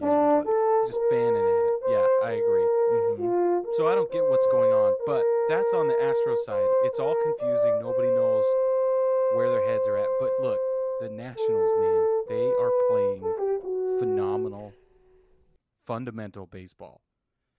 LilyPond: \new Staff \with { instrumentName = "horn" } { \time 4/4 \tempo 4 = 132 d'4 a'4 ais'2 | c''4 ais'2 f'4 | ais'4 c''2 ais'4~ | ais'2~ ais'16 c''4 ais'8.~ |
ais'16 d''4 c''2~ c''8.~ | c''1~ | c''4 a'2 b'4~ | b'4 a'8 g'8 fis'2 | }